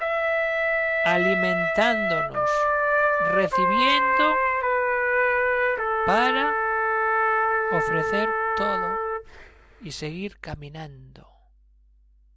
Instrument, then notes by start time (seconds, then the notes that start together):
trumpet
0.00 E5
2.34 D5
3.51 C5
4.62 B4
5.78 A4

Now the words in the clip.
alimentándonos, recibiendo para ofrecer todo y seguir caminando.